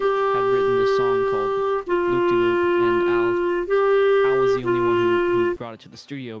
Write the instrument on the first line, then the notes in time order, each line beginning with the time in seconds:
clarinet
0.00 G4
1.87 F4
3.67 G4
4.63 F4